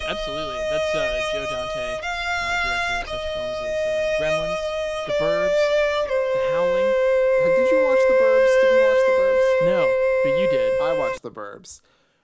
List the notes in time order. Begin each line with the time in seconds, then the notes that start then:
0.00 D#5
2.02 F5
3.06 D#5
5.08 D5
6.08 C5